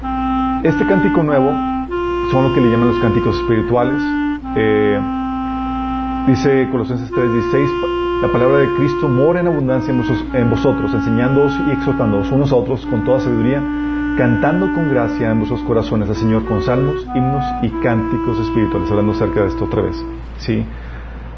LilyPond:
\new Staff \with { instrumentName = "clarinet" } { \time 4/4 \tempo 4 = 95 c'4 d'4 c'4 f'4~ | f'2 d'4 c'4~ | c'2.~ c'16 f'8.~ | f'2.~ f'16 dis'8.~ |
dis'16 cis'2.~ cis'8.~ | cis'16 d'2.~ d'8.~ | d'4. e'8 fis'4 b4 | e'1 | }